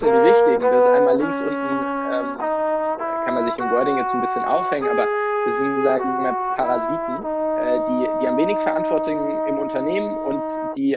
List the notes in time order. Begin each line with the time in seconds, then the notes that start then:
0.01 A#3
0.60 B3
1.18 C#4
2.40 D#4
2.98 E4
3.58 F#4
4.81 G#4
5.98 F#4
6.61 E4
7.21 D#4